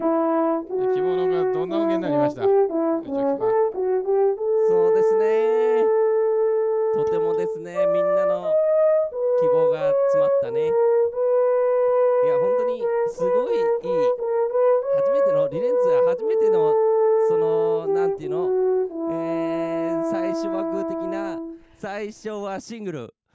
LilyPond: \new Staff \with { instrumentName = "horn" } { \time 4/4 \tempo 4 = 89 e'4 fis'4. e'8 d'8 g'8 | e'8 cis'8 a'8 fis'8 g'8 a'4.~ | a'2.~ a'8 d''8~ | d''8 dis''4 b'4 cis''4 ais'8~ |
ais'8 b'2~ b'8 ais'8 b'8 | ais'8 b'8 ais'8 b'8 cis''4 b'4 | a'2~ a'8 g'8 fis'4 | e'1 | }